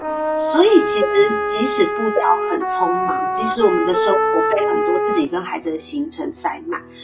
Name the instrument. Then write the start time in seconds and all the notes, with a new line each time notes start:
trombone
0.00 D#4
0.66 G#4
2.60 F#4
3.59 G#4
3.92 A4
4.56 G#4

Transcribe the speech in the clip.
所以其实即使步调很匆忙，即使我们的生活被很多自己跟孩子的行程塞满，